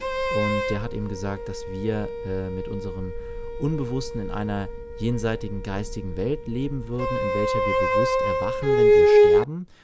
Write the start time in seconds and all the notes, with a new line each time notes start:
0.00 C5
0.81 A#4
6.98 C5
8.62 G#4